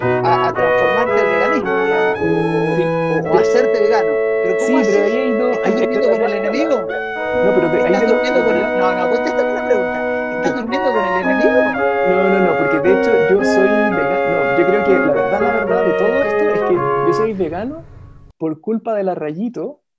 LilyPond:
<<
  \new Staff \with { instrumentName = "trumpet" } { \time 4/4 \tempo 4 = 111 b'8 cis''8 dis''4 e''4 fis''4 | gis''2 e''2~ | e''1~ | e''8. fis''2.~ fis''16~ |
fis''2.~ fis''8. ais''16~ | ais''8. gis''4 f''2 fis''16~ | fis''8. gis''4 f''2~ f''16 | fis''8 f''8 dis''2 cis''4 | }
  \new Staff \with { instrumentName = "horn" } { \time 4/4 fis'4 b'2 a'4 | gis'8 a'8 b'4 cis''2~ | cis''1~ | cis''4~ cis''16 b'2~ b'8.~ |
b'2.~ b'8. cis''16~ | cis''8. dis''4 cis''2~ cis''16~ | cis''8. dis''4 cis''2~ cis''16~ | cis''2~ cis''8 c''8 gis'4 | }
  \new Staff \with { instrumentName = "trombone" } { \time 4/4 dis'8 e'8 fis'4 gis'4 cis'8 dis'8 | e'1~ | e'1~ | e'4~ e'16 dis'2~ dis'8.~ |
dis'2.~ dis'8. fis'16~ | fis'16 f'8 dis'4 gis'2 ais'16~ | ais'8. gis'2.~ gis'16 | fis'8 gis'8 ais'4 gis'8. fis'16 f'4 | }
  \new Staff \with { instrumentName = "tuba" } { \time 4/4 b,4 b8 ais8 gis4 fis4 | e2 a2~ | a1~ | a4. b2~ b8~ |
b2.~ b8. fis'16~ | fis'8. c'4 cis'2 c'16~ | c'16 ais8 c'4 cis'4.~ cis'16 c'8 | ais8 gis8 fis4 gis4 cis4 | }
>>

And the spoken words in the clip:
a, transformarte al veganismo, digamos, o, hacerte vegano. Pero ¿cómo sí, pero ahí hay dos... ¿Estás durmiendo con el enemigo? No, pero ¿Estás durmiendo con el... No, no, contéstame la pregunta. ¿Estás durmiendo con el enemigo? No, no, no, porque de hecho yo soy vegano. No, yo creo que la verdad, la verdad de todo esto es que yo soy vegano por culpa de la rayito.